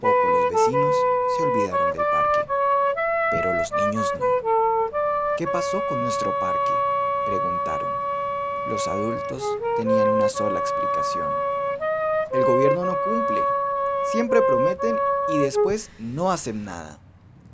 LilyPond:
\new Staff \with { instrumentName = "saxophone" } { \time 4/4 \tempo 4 = 122 b'4 a'8 b'2 cis''8 | d''4 cis''4 e''4. d''8 | cis''8 b'8 a'4 d''4 cis''4~ | cis''1~ |
cis''2. gis'8 ais'8 | c''4 cis''2. | dis''4 c''4 cis''2~ | cis''4 c''4 cis''4. gis'8 | }